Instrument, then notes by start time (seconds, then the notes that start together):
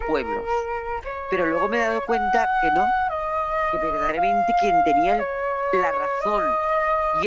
flute
0.00 A#4
1.04 C#5
2.07 F#5
3.09 D#5
4.15 F5
5.18 C#5
6.20 D#5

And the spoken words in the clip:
pueblos. Pero luego me he dado cuenta que no, que verdaderamente quien tenía la razón y